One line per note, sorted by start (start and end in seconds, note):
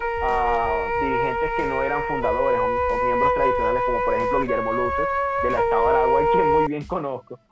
0.00 2.21 A#4
2.21 4.43 B4
4.47 5.56 C#5
5.56 6.67 A#4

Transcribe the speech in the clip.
a dirigentes que no eran fundadores o, miembros tradicionales, como por ejemplo Guillermo Luces, de la Estado de Aragua, quien muy bien conozco.